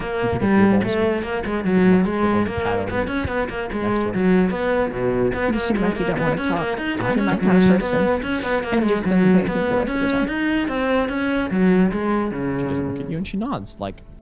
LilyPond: \new Staff \with { instrumentName = "cello" } { \time 4/4 \tempo 4 = 146 ais4 g4 a4 ais8 gis8 | fis4 gis4 ais4 b8 cis'8 | b8 ais8 gis4 fis4 b4 | b,4 b8 ais8 gis8 ais8 b8 cis'8 |
ais8 dis'8 b8 cis'8 fis4 b4 | cis'8 b8 ais8 gis8 fis4 b4 | cis'4 dis'4 c'4 cis'4 | fis4 gis4 cis2 | }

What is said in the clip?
You pick up your bowls. You pick them off the table and you pat over and you next to her. You seem like you don't want to talk. I You're my kind of person. And he just doesn't say anything for the rest of the time. She doesn't look at you and she nods like